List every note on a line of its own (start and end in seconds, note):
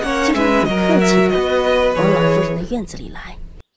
0.00 0.34 A#3
0.00 0.66 C#4
0.00 0.36 C#5
0.00 0.32 F#5
0.34 0.66 G#3
0.34 0.68 B4
0.34 0.65 E5
0.65 1.31 F#3
0.65 1.95 F#4
0.65 1.31 A#4
0.65 0.97 D#5
1.00 1.29 E5
1.29 1.95 B3
1.29 2.60 B4
1.29 1.93 D#5
1.95 2.60 E3
1.95 2.59 G#4
1.95 2.59 C#5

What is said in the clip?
居然很客气的。往老夫人的院子里来，